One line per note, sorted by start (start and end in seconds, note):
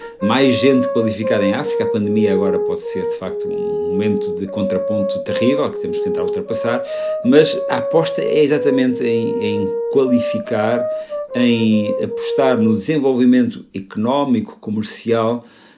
0.00 0.19 A#4
0.19 0.37 C5
0.37 1.18 C#5
1.21 1.61 C5
1.62 2.00 A#4
2.00 2.81 G#4
2.82 3.22 A#4
3.23 4.44 G#4
4.45 5.25 C#5
5.25 5.65 C5
5.67 6.45 G#4
6.45 6.85 C#5
6.85 7.23 D#5
7.23 8.44 C#5
8.47 8.87 B4
8.87 10.04 A#4
10.04 10.44 D5
10.45 11.05 D#5
11.08 11.28 D5
11.29 11.49 C5
11.49 11.69 A#4
11.70 12.07 C5
12.07 12.87 A#4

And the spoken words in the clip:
mais gente qualificada em África. A pandemia agora pode ser, de facto, um momento de contraponto terrível que temos que tentar ultrapassar, mas a aposta é exatamente em, em qualificar em apostar no desenvolvimento económico, comercial,